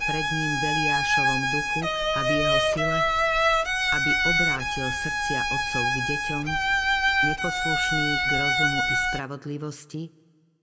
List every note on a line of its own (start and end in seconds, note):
0.00 1.82 G#5
1.82 2.74 D#5
2.77 3.65 E5
3.65 4.57 F#5
4.59 6.44 G#5
6.46 7.37 G5
7.37 9.20 F#5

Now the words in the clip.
pred ním v Eliášovom duchu a v jeho sile, aby obrátil srdcia otcov k deťom, neposlušných k rozumu i spravodlivosti,